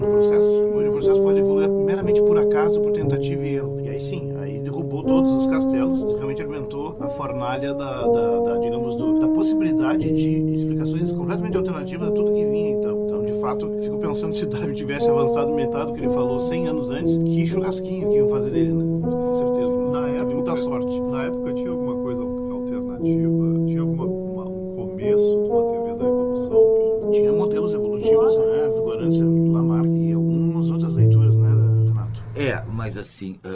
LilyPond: \new Staff \with { instrumentName = "tuba" } { \time 4/4 \tempo 4 = 60 gis4 g4 gis4 cis4~ | cis4 c'4 gis4 cis'4 | ais4 dis'4 dis4 f8 fis8 | gis2. ais4 |
b4 e8 fis8 gis8 e8 b4~ | b2. e4 | fis4 gis8 ais8 b8 a8 gis4 | a4 e2 a,4 | }